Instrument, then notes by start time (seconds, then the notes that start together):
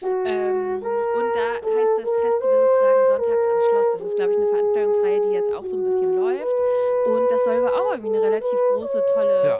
horn
0.01 F#4
0.81 A#4
1.62 A4
2.03 A#4
2.40 C5
3.18 A#4
4.00 G#4
5.61 F#4
6.39 B4
8.01 A4
8.40 B4
8.81 C#5